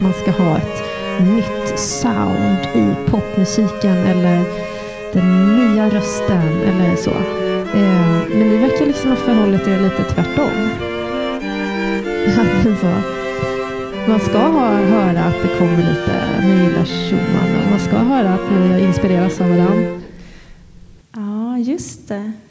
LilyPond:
<<
  \new Staff \with { instrumentName = "violin" } { \time 4/4 \tempo 4 = 96 dis''2. f''4~ | f''4 dis''2.~ | dis''16 e''4 dis''4 cis''4 d''8.~ | d''16 e''4 c''4 d''4 e''8.~ |
e''16 f''4 d''4 g''4 f''8.~ | f''16 e''2 d''4 c''8.~ | c''16 f''8. g''2 f''4~ | f''4 cis''2 c''4 | }
  \new Staff \with { instrumentName = "violin" } { \time 4/4 c''4 cis''4 c''4 cis''4~ | cis''4 c''2.~ | c''16 cis''4 b'4 a'4.~ a'16~ | a'16 b'4 a'4 g'4.~ g'16~ |
g'16 f'2 ais'4 a'8 b'16~ | b'16 c''2 b'4 g'8.~ | g'16 c''4 d''4 c''8 g'16 a'4~ | a'4 f'4 ais'4 a'4 | }
  \new Staff \with { instrumentName = "viola" } { \time 4/4 gis'4 ais'4 gis'2~ | gis'1~ | gis'4.~ gis'16 fis'8 e'4 fis'8.~ | fis'16 e'2 d'4 c'8.~ |
c'4~ c'16 ais8 c'8 d'8 e'8 f'8.~ | f'16 g'2~ g'8 f'8 e'8.~ | e'16 f'4.~ f'16 e'4 c'4~ | c'4 ais8 c'8 cis'8 dis'8 f'4 | }
  \new Staff \with { instrumentName = "cello" } { \time 4/4 gis4. g8 gis4 cis4~ | cis4 gis2.~ | gis16 cis'4 gis4 a4 gis8 fis16~ | fis16 gis4 a4 b4 c'8.~ |
c'16 a4 ais4 g4 d'8.~ | d'16 c'2 g4 c8.~ | c16 a4 ais4 c'8. f4~ | f4 ais4 ais,4 f4 | }
>>